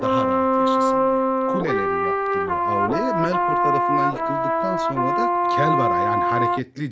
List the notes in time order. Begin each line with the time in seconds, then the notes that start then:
0.00 C4
1.67 G4
2.48 F4
2.91 E4
3.31 F4
4.14 E4
4.95 F4